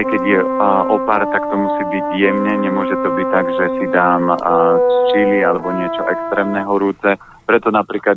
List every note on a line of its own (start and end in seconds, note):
0.00 1.11 C4
1.11 2.20 D4
2.20 4.42 C4
4.46 5.58 B3
5.59 6.70 E4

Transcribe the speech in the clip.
aj keď je uh, opar, tak to musí byť jemne, nemôže to byť tak, že si dám uh, čili alebo niečo extrémne horúce. Preto napríklad